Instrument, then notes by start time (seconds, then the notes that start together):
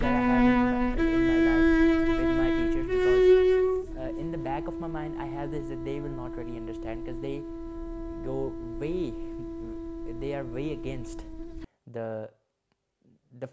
viola
0.01 B3
0.97 E4
2.87 F#4
3.81 E4